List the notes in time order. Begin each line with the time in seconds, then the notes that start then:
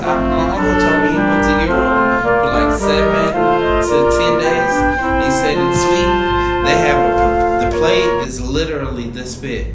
0.00 F2 A3 C4 F4
0.55 F#3 D4 A4
1.11 G3 G4 A#4
1.65 A3 C4 F4 C5
2.20 A#3 D5
2.51 A3 D4
2.78 G3 G4 A#4 D#5
3.31 A3 F4 C5 F5
3.59 D#5
3.86 A#3 A#4 D5
4.41 B3 G4 G5
4.69 D4
4.96 C4 E4 C5
5.50 F3 F4 A5
6.61 A3 F5
7.71 A#3 A#4 C#5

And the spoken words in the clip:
I, my uncle told me he went to Europe for like seven to ten days. He said in Sweden they have a the plate is literally this big.